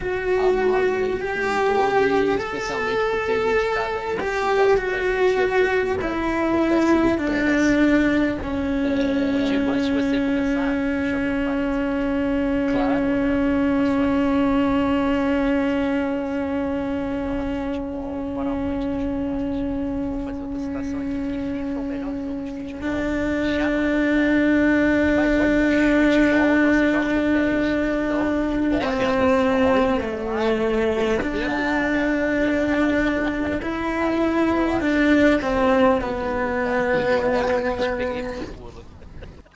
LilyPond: \new Staff \with { instrumentName = "cello" } { \time 4/4 \tempo 4 = 50 fis'4 g'4 a'4. g'8 | fis'4 e'4 d'4 cis'4~ | cis'1~ | cis'1~ |
cis'2. d'4~ | d'1 | c'4 a4 d'2 | e'4 d'8 c'8 b2 | }